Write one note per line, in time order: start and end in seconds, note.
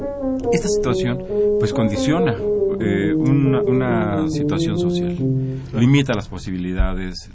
0.00 0.20 C#4
0.20 0.41 C4
0.43 0.62 A#3
0.62 0.83 G#3
0.87 1.28 F#3
1.28 1.71 G#3
1.72 1.93 C#4
1.94 2.15 C4
2.15 2.37 A#3
2.37 2.57 G#3
2.57 2.79 G3
2.79 2.99 F3
2.99 3.42 D#3
3.43 3.63 G#3
3.63 3.85 G3
3.88 4.09 F3
4.09 4.30 D#3
4.31 4.53 D3
4.53 4.74 E3
4.74 5.17 F3
5.17 5.61 C3